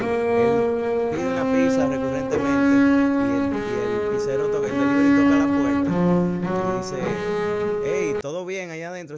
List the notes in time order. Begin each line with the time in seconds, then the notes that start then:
0.00 A#3
1.16 C4
2.37 C#4
3.51 G#3
4.69 C#4
5.87 F3
6.45 F#3
7.05 G#3